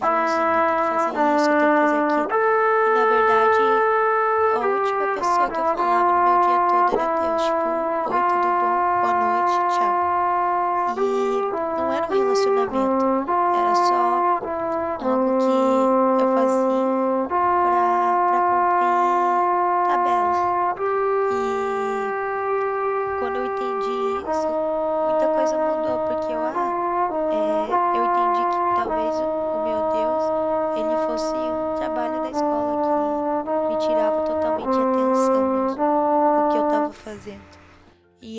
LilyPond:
\new Staff \with { instrumentName = "trombone" } { \time 4/4 \tempo 4 = 52 e'4 d'4 a'2 | g'8 f'16 e'16 f'4 e'4 f'4~ | f'4. g'8 e'8 g'8 c'8 f'8~ | f'8 e'8 c'2 f'4~ |
f'2 g'2~ | g'4 dis'2 f'8 dis'8 | f'4 dis'2. | d'4 dis'4 c'4 d'4 | }